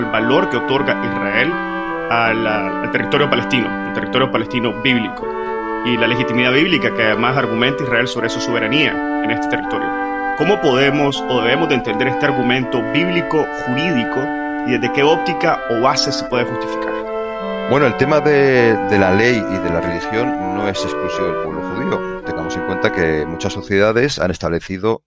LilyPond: <<
  \new Staff \with { instrumentName = "flute" } { \time 4/4 \tempo 4 = 81 a'4 b'4 cis''4 d''4 | b'2. cis''4 | d''2. e''4 | fis''4 g''4 e''4 fis''4 |
g''4 e''4 fis''2 | g''4 e''4 c''4 e''4 | fis''4 g''4 e''4 fis''4 | d''4 cis''4 b'2 | }
  \new Staff \with { instrumentName = "oboe" } { \time 4/4 fis'4 g'2 a'4 | g'2 b'4 a'4~ | a'4 b'2 a'4~ | a'4 g'2 c''4 |
b'4 a'2. | g'2 a'8 b'8 c''4~ | c''4 b'4. a'4 ais'8 | b'4 ais'4 fis'2 | }
  \new Staff \with { instrumentName = "clarinet" } { \time 4/4 d'2 e'4 d'4~ | d'2~ d'8 b8 fis'8 e'8 | fis'4 g'2 e'4 | d'2 c'8 b8 c'4 |
d'4 e'4 d'2~ | d'4 c'8 d'8 e'4 a'4~ | a'4 d'4 e'4 d'8 e'8 | fis'8 g'8 cis'8 fis'8 dis'2 | }
  \new Staff \with { instrumentName = "bassoon" } { \time 4/4 d4 g4 fis8 e8 fis4 | g2 gis4 a4 | d4 g8 a8 b4 cis'4 | d'4 b4 c'4 a4 |
b4 cis'4 d'2 | b4 c'4 a4. g8 | fis4 b4 cis'4 d'4 | d8 e8 fis4 b,2 | }
>>